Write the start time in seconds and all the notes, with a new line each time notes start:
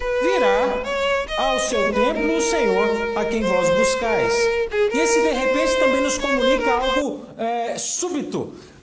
0.00 B4
0.84 C#5
1.28 D#5
1.72 C#5
1.92 B4
2.15 A#4
3.40 C5
4.03 A#4
4.71 G#4
4.90 A#4
5.33 C5
6.19 C#5
6.39 C5
6.58 A#4
6.82 C5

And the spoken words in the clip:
virá ao seu templo o Senhor a quem vós buscais. E esse de repente também nos comunica algo é, súbito.